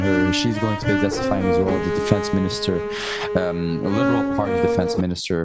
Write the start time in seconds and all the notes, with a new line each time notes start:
0.00 D4
0.55 D#4
0.84 D4
1.15 C4
1.40 A#3
1.69 G#3
3.90 C#4
4.44 A#3